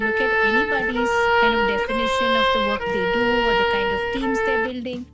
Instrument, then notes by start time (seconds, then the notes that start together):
oboe
0.00 A4
0.94 A#4
1.87 C5
2.79 A#4
4.21 A4